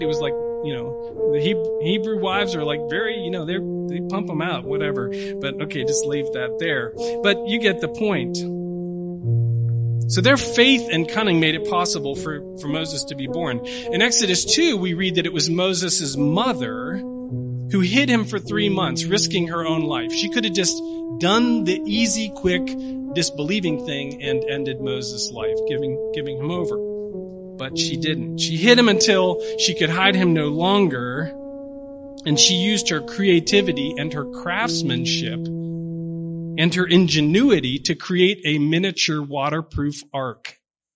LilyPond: \new Staff \with { instrumentName = "tuba" } { \time 4/4 \tempo 4 = 52 ais4 a4 ais4 f4 | g4 a4 ais4 f4 | ais,4 ais4 gis8 fis8 cis'8 b8 | ais8 gis8 fis4 b4 b,4 |
e4 e'4. dis'8 cis'8 c'8 | cis'8 b8 a8 gis8 a4 gis8 fis8 | e4 a4 b4 cis'4 | ais4 b4 e2 | }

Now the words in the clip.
It was like, you know, the Hebrew wives are like very, you know, they're, they pump them out, whatever. But okay, just leave that there. But you get the point. So their faith and cunning made it possible for, for Moses to be born. In Exodus 2, we read that it was Moses' mother who hid him for three months, risking her own life. She could have just done the easy, quick, disbelieving thing and ended Moses' life, giving, giving him over. But she didn't. She hid him until she could hide him no longer. And she used her creativity and her craftsmanship and her ingenuity to create a miniature waterproof ark.